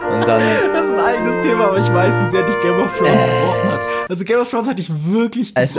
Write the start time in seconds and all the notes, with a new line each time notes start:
0.00 A#3 D4 F4 A#4
0.29 A3
0.57 G3 G4
0.87 D#4
1.14 F3 C5
1.20 A4
1.47 F4
1.72 A#2 D4 F4 A#4
2.32 A#3 F4 A#4 D5
2.91 A3 C5
3.50 A#3 D5
3.81 A#4